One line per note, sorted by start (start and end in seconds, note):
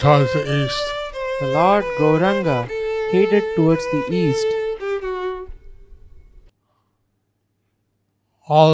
0.00 0.45 C5
0.45 1.12 D5
1.12 1.79 C5
1.79 2.22 B4
2.22 2.43 C5
2.43 2.66 B4
2.68 3.68 A4
3.68 4.10 B4
4.10 4.77 A4
4.80 5.02 G4
5.02 5.46 F#4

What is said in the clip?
towards the east. the Lord Gauranga headed towards the east. All